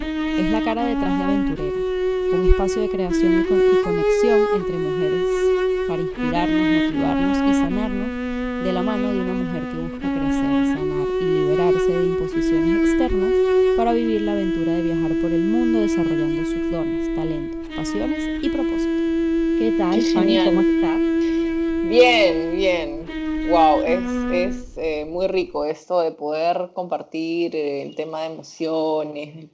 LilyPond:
\new Staff \with { instrumentName = "viola" } { \time 4/4 \tempo 4 = 78 dis'4 cis'4 fis'2 | e'8 fis'8 gis'4 fis'2 | b16 dis'8. cis'4 b2~ | b4 cis'4 fis'2 |
e'4 fis'4 e'2~ | e'2. dis'4 | e'1~ | e'2 dis'4 b4 | }